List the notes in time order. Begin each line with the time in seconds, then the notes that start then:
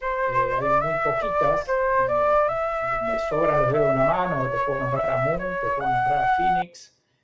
0.01 C5
0.60 D5
0.81 E5
1.22 D5
1.67 C5
2.08 D5
2.48 E5
3.31 D5
3.73 E5
4.13 C#5
4.95 E5
5.38 C#5
5.80 F#5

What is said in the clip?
Eh, hay muy poquitas. Eh, me sobran los dedos de una mano, te puedo nombrar a Moon, te puedo nombrar a Phoenix